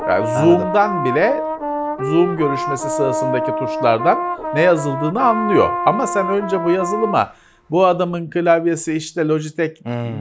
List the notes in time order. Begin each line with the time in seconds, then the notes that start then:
0.00 D#4
0.80 F4
1.20 D#4
1.59 D4
1.98 G4
2.39 F4
2.79 D#4
3.98 F4
4.41 D#4
4.74 E4
5.19 F4
6.38 E4
6.78 F4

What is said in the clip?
Yani Zoom'dan bile Zoom görüşmesi sırasındaki tuşlardan ne yazıldığını anlıyor. Ama sen önce bu yazılıma bu adamın klavyesi işte Logitech Hmm.